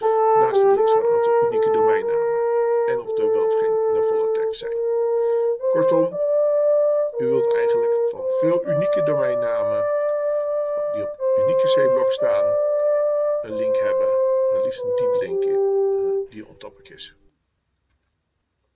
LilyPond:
\new Staff \with { instrumentName = "horn" } { \time 4/4 \tempo 4 = 118 a'4 g'8 a'8 ais'4 a'4 | ais'2 a'2~ | a'4 ais'2 c''4 | d''2 ais'2 |
c''4 d''2.~ | d''2 c''2 | d''2~ d''8 c''4.~ | c''4 b'4 g'2 | }